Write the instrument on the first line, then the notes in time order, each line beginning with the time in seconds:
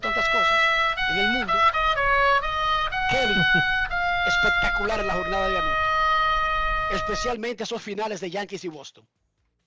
oboe
0.02 E5
0.96 F#5
1.47 E5
1.73 D#5
1.95 C#5
2.41 D#5
2.91 F#5
3.90 F5
4.90 D#5